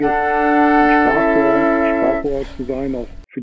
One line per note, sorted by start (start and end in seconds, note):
0.00 1.12 D4
0.00 1.11 D4
0.00 2.23 A4
0.00 1.11 F#5
1.11 2.23 C#4
1.11 2.22 E4
1.11 2.24 E5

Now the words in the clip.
ist, ein Sprachrohr, Sprachrohr zu sein, auch für